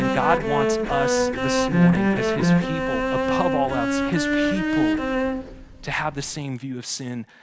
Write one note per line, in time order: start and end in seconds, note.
0.00 0.19 C4
0.19 0.41 B3
0.41 0.84 A3
0.90 1.33 B3
1.36 1.71 C4
1.71 1.93 F3
1.95 2.17 G3
2.17 2.38 A3
2.41 2.61 F3
2.61 3.69 C4
3.69 4.13 C#4
4.13 4.55 D4
4.55 4.97 D#4
4.97 5.41 C4